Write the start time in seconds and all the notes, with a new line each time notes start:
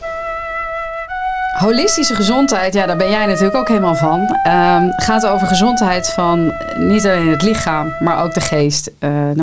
0.01 E5
1.08 F#5
1.61 E5
2.74 D#5
3.80 E5
4.05 F#5
4.32 G5
4.86 F#5
5.92 E5